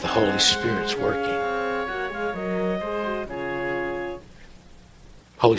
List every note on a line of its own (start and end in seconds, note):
0.00 0.46 C4
0.00 0.47 D#4
0.00 0.48 G#4
0.00 0.97 F#5
0.46 0.93 G#3
0.46 1.90 G#4
0.46 0.94 C5
0.94 1.40 C#4
0.94 2.79 C#5
0.94 1.87 F5
1.40 1.87 C4
1.87 2.10 A#3
1.87 2.09 F#4
1.87 2.10 F#5
2.09 2.33 G#3
2.09 2.33 G#4
2.09 2.34 F5
2.34 2.81 F#3
2.34 2.80 A#4
2.34 3.27 D#5
2.79 3.25 G#3
2.79 3.04 G#4
2.79 3.26 C5
3.04 3.27 F#4
3.25 4.18 C#3
3.25 4.21 F4
3.25 4.22 G#4
3.25 4.22 C#5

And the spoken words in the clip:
the Holy Spirit's working. Holy